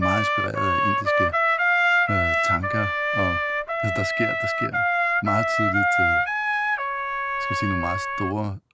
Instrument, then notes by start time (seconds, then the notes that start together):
trumpet
0.00 D5
0.54 C#5
1.04 D5
1.32 E5
1.58 F5
2.07 E5
2.62 D5
3.67 E5
4.72 F5
5.25 E5
5.73 F5
6.26 G#5
6.77 C#5